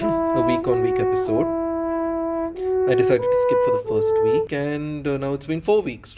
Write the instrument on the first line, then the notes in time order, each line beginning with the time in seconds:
horn
0.00 E4
0.63 F#4
1.26 E4
2.54 F#4
3.17 B4
3.85 A4